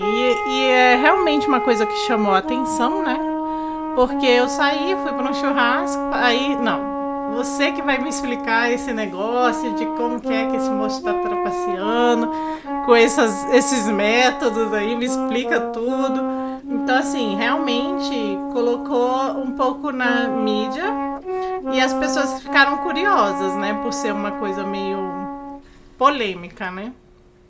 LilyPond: \new Staff \with { instrumentName = "saxophone" } { \time 4/4 \tempo 4 = 75 gis'2. dis'4~ | dis'4 cis'2.~ | cis'2.~ cis'8. dis'16~ | dis'8. c'4 f'4 dis'4 cis'16~ |
cis'2~ cis'8. c'8 ais8 c'16~ | c'8. cis'2.~ cis'16~ | cis'4 c'4 cis'8 fis'8 c'4 | cis'1 | }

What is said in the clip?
E, e é realmente uma coisa que chamou a atenção, né? Porque eu saí, fui para um churrasco, aí, não, você que vai me explicar esse negócio de como que é que esse moço está trapaceando com essas, esses métodos aí, me explica tudo. Então, assim, realmente colocou um pouco na mídia e as pessoas ficaram curiosas, né? Por ser uma coisa meio polêmica, né?